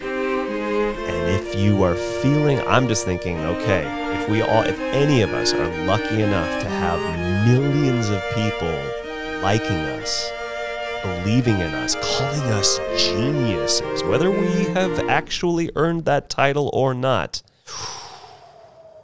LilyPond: <<
  \new Staff \with { instrumentName = "violin" } { \time 4/4 \tempo 4 = 126 c''2. d''4~ | d''2. dis''4 | f''4 g''4 gis''2 | g''4 gis''4 ais''4 gis''4 |
f''2. g''4~ | g''4 f''2. | g''4 f''4 dis''2 | d''4 c''2 ais'4 | }
  \new Staff \with { instrumentName = "violin" } { \time 4/4 g'4 gis'4 c''4 ais'4~ | ais'2.~ ais'8 a'8 | ais'2 c''4 ais'4~ | ais'4 c''8 d''8 dis''2 |
d''2. dis''4~ | dis''4 d''2. | dis''4 d''4 c''2 | ais'2 a'4 f'4 | }
  \new Staff \with { instrumentName = "viola" } { \time 4/4 dis'2 f'2~ | f'2. dis'4 | d'4 dis'2 f'4 | dis'2 g'4 f'8 dis'8 |
f'4 ais'2.~ | ais'1~ | ais'4 gis'4 g'4 f'4~ | f'4 g'4 f'8 dis'8 d'4 | }
  \new Staff \with { instrumentName = "cello" } { \time 4/4 c'4 gis4 a4 ais4~ | ais2. c'4 | ais4 dis'8 d'8 c'4 d'4 | dis'8 d'8 c'4 g8 gis8 ais4~ |
ais2. dis'4~ | dis'4 ais2. | dis'4 ais4 c'8 ais8 a4 | ais4 dis4 f4 ais,4 | }
>>